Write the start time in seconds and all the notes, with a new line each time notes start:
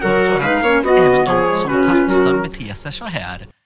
0.00 F#3 F#4 A#4 F#5
0.41 G#3 D#4 B4 F5
0.61 A#3 C#4 C#5
0.82 B3 F#4 D#5
1.26 F3 G#4 C#5
1.46 G#3
1.64 C#4 F#4 B4
1.72 C#3
1.90 F4
2.06 F#3 F#4 A#4